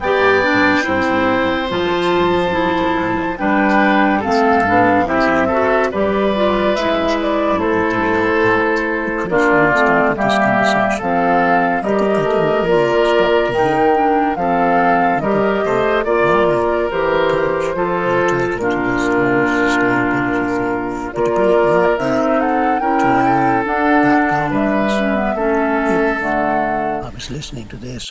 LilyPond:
<<
  \new Staff \with { instrumentName = "flute" } { \time 4/4 \tempo 4 = 71 g''2 a''2 | g''4 f''4 e''4 d''4 | e''8 d''8 c''2 d''4 | e''4 f''4 dis''4 d''4 |
g''4 f''4 dis''4 d''4 | c''2 ais'2~ | ais'4 d''4 e''8 fis''8 g''4 | fis''4 e''2 fis''4 | }
  \new Staff \with { instrumentName = "oboe" } { \time 4/4 d''4 c''2. | b'4 a'4 g'8 a'8 b'4~ | b'4 a'2 f'4 | g'4 a'4 ais'2~ |
ais'4 a'4 ais'8 c''8 d''8 ais'8~ | ais'4 a'4 f'2~ | f'4 ais'4. a'8 ais'8 a'8~ | a'4 b'4 a'2 | }
  \new Staff \with { instrumentName = "clarinet" } { \time 4/4 g'8 d'8 e'4 f'4 e'4 | d'4 c'8 d'8 e'8 fis'8 g'8 f'8 | e'2. d'8 c'8 | ais4 c'4 g'4 f'4 |
dis'8 d'8 c'4 g'4 f'4 | g'4 f'4 d'2~ | d'4 f'4 dis'4 e'4 | d'4. cis'16 b16 cis'4 a4 | }
  \new Staff \with { instrumentName = "bassoon" } { \time 4/4 b4 c'4 f2 | g4 a8 b8 c'4 g4 | gis4 a2 ais8 a8 | g4 f4 g8 a8 ais4 |
dis4 f4 g8 a8 ais4 | e4 f4 ais,2~ | ais,4 ais4 c'4 cis'4 | d'4 g4 a4 d4 | }
>>